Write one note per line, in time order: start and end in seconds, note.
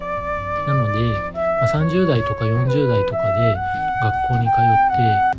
0.00 1.32 D5
1.33 1.78 E5
1.79 2.66 C#5
2.66 3.11 B4
3.11 3.54 E5
3.54 4.43 F#5
4.44 4.89 G5
4.89 5.33 F#5